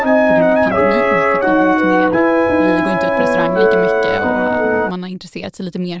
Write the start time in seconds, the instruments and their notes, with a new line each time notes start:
0.00 tuba C4, trombone D#4, horn D#5, trumpet G#5
0.41 trumpet F#5
0.56 trumpet G#5
0.70 trombone G#4, horn C#5, trumpet E5
0.77 tuba C#4
1.40 tuba D#4, trombone F#4, trumpet F#5
1.77 horn B4
2.11 tuba E4, trombone E4, trumpet G#5
2.49 tuba D#4
2.81 tuba C#4, horn C#5
3.16 tuba B3
3.54 tuba A3, trumpet F#5
4.21 tuba B3, trombone D#4, horn B4
4.57 horn A4